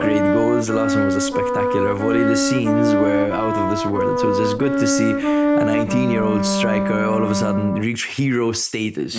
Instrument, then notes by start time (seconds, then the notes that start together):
bassoon
0.00 D4
0.67 C#4
1.31 B3
1.97 C#4
2.63 D4
3.29 E4
3.91 B3
4.57 C#4
5.21 D4
5.87 G3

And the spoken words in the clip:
great goals. The last one was a spectacular volley. The scenes were out of this world. So it's just good to see a 19 year old striker all of a sudden reach hero status.